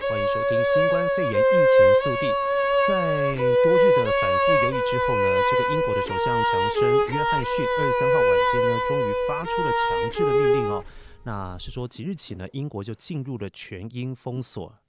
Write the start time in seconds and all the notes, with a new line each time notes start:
0.00 C#5
1.33 C5
2.00 C#5
3.38 B4
4.05 C#5
4.71 B4
6.08 A#4
6.74 G#4
7.11 A#4
7.42 B4
9.43 A#4
10.14 G#4